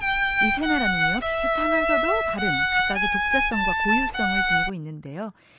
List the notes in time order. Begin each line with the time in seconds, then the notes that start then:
0.00 G5
0.62 F#5
1.20 E5
2.37 F#5
2.94 G#5
3.51 A5
4.14 F#5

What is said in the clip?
이 세 나라는요, 비슷하면서도 다른 각각의 독자성과 고유성을 지니고 있는데요.